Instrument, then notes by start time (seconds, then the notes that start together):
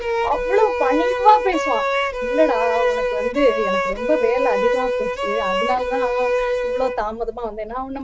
violin
0.00 A#4
0.31 B4
1.52 C#5
2.12 B4
3.34 C#5
3.96 B4
5.16 C#5
5.79 B4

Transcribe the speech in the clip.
அவ்வளவு பணிவா பேசுவான். இல்லடா உனக்கு வந்து எனக்கு ரொம்ப வேலை அதிகமா போச்சு. அதனாலதான் இவ்வளவு தாமதமா வந்தேன். நான் உன்னை